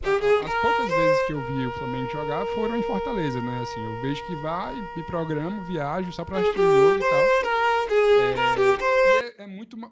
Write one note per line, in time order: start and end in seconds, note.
0.04 0.20 G4
0.20 0.43 G#4
0.46 0.89 A#4
0.89 1.33 C5
1.33 6.33 A#4
6.33 6.55 G#4
6.56 7.00 G4
7.00 7.43 C5
7.43 7.87 A#4
7.89 8.33 G#4
8.35 8.56 A#4
8.56 8.79 G4
8.80 9.21 C5